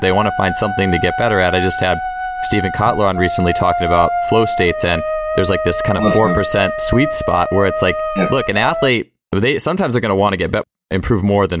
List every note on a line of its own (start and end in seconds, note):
0.00 3.08 F#5
3.13 4.65 F5
4.65 8.50 D#5
8.51 8.88 E5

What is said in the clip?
They want to find something to get better at. I just had Steven Kotler on recently talking about flow states and there's like this kind of 4% sweet spot where it's like, yeah. look, an athlete, they sometimes are going to want to get better, improve more than